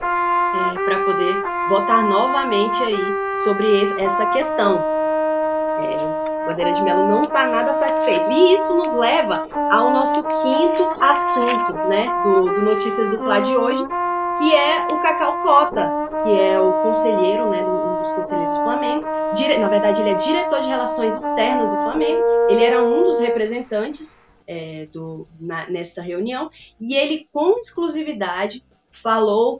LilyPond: \new Staff \with { instrumentName = "trombone" } { \time 4/4 \tempo 4 = 82 f'4 g'4 f'2 | g'4. f'8 dis'2~ | dis'4 d'4 dis'2~ | dis'4 d'4 dis'4 f'4 |
dis'8 f'8 g'4 c'4 f'4~ | f'4. d'8 dis'2~ | dis'4 d'4 dis'2~ | dis'4 d'4 ais2 | }